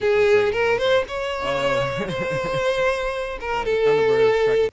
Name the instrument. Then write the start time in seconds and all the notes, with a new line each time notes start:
violin
0.00 G#4
0.52 A#4
0.78 C5
1.08 C#5
2.08 C5
3.40 A#4
3.65 A4